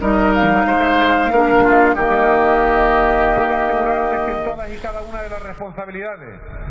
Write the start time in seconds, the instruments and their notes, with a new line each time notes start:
0.00 bassoon G3, clarinet D#4, oboe A#4, flute D#5
0.34 flute F5
0.65 bassoon G#3, oboe C5
1.30 bassoon A#3, clarinet D4, oboe A#4
1.63 oboe F4
1.94 bassoon D#3, clarinet A#3, oboe G4, flute D#5